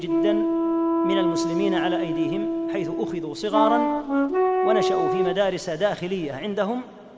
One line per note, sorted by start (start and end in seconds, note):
0.00 3.48 E4
3.48 4.02 D4
4.04 4.30 C#4
4.30 5.38 F#4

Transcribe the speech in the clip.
جدا من المسلمين على أيديهم حيث أخذوا صغارا ونشأوا في مدارس داخلية عندهم